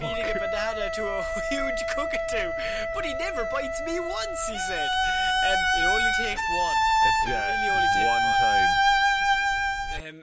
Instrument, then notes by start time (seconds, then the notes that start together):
violin
0.00 E5
4.53 F#5
6.36 A5
7.26 G5